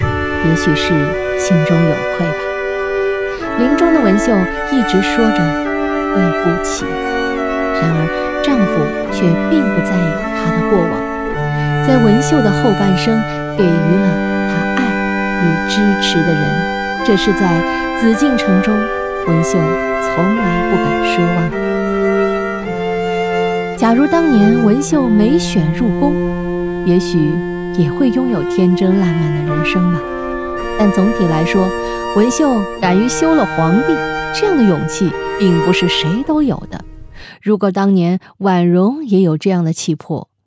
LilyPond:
<<
  \new Staff \with { instrumentName = "violin" } { \time 4/4 \tempo 4 = 53 d''2. e''4 | fis''4 e''4 fis''8 e''8 d''4 | e''2 fis''2 | g''1~ |
g''4 e''4 f''4 e''4 | f''4 g''4 a''2~ | a''2. ais''4~ | ais''4 g''2 ais''4 | }
  \new Staff \with { instrumentName = "trumpet" } { \time 4/4 a'4 b'2 a'4~ | a'4 g'4 fis'2 | b'4 a'2. | b'2. c''4 |
d''4 c''2 ais'4 | c''1~ | c''2 d''2~ | d''4 ais'2. | }
  \new Staff \with { instrumentName = "viola" } { \time 4/4 fis'2 g'4 e'4 | d'2 cis'4 d'4~ | d'4 cis'4 d'2~ | d'2. e'4 |
d'8 g'4. f'4 g'4 | a'4 g'4 f'2~ | f'1~ | f'4 dis'2 g'4 | }
  \new Staff \with { instrumentName = "double bass" } { \time 4/4 d'4 b2 cis'4 | d'2 ais4 b8 a8 | g4 a4 d2 | g2. c'4 |
b4 c'4 a4 g4 | f4. e8 f2~ | f4 f'8 e'8 d'8 c'8 ais4~ | ais4 dis2 dis'4 | }
>>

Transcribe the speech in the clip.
也许是心中有愧吧。临终的文秀一直说着“对不起”，然而丈夫却并不在意她的过往。在文秀的后半生给予了她爱与支持的人，这是在紫禁城中文秀从来不敢奢望的。假如当年文秀没选入宫，也许也会拥有天真烂漫的人生吧。但总体来说，文秀敢于休了皇帝，这样的勇气并不是谁都有的。如果当年婉容也有这样的气魄，